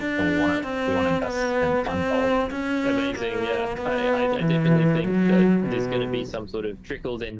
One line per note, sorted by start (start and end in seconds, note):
0.00 0.63 D4
0.63 1.22 C4
1.22 1.85 B3
1.87 2.50 C4
2.50 3.13 C#4
3.16 3.77 A#3
3.77 4.40 B3
4.40 5.03 E3
5.03 5.63 F#3
5.63 6.26 B2